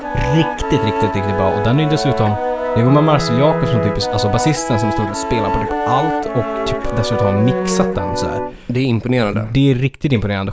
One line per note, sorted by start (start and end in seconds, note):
0.00 0.57 B3
0.00 0.57 D4
0.00 0.56 B4
0.00 0.59 G#5
0.56 1.14 C#4
0.56 2.28 E4
0.56 1.13 A4
0.56 1.15 A5
1.14 1.68 B3
1.14 1.71 G#4
1.14 1.71 G#5
1.68 2.25 A3
1.68 2.28 C#5
1.68 2.55 F#5
2.28 2.85 B3
2.28 2.84 D#4
2.28 5.11 B4
2.55 3.97 E5
2.86 3.96 E3
2.86 3.99 G#4
3.96 4.53 B3
3.96 4.54 D#4
3.96 4.53 F#5
4.53 5.67 E4
4.53 5.09 E4
4.53 5.10 G#5
5.09 5.66 C#4
5.09 6.52 A4
5.09 5.68 A5
5.68 6.23 D4
5.68 6.25 D4
5.68 6.23 F#5
6.23 6.79 A3
6.23 7.10 C#4
6.23 6.79 E5
6.52 6.80 G4
6.80 7.36 B3
6.80 8.50 F#4
6.80 7.36 D5
7.13 7.65 B3
7.36 7.93 F#3
7.36 7.93 C#5
7.65 7.94 A#3
7.94 8.51 B2
7.94 8.53 D4
7.94 8.51 B4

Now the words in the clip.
Riktigt, riktigt, riktigt bra. Och den är ju dessutom det var Marcel Jakob som typ, alltså basisten som i stort sett spelar på typ allt och typ dessutom har mixat den sådär. Det är imponerande. Det är riktigt imponerande.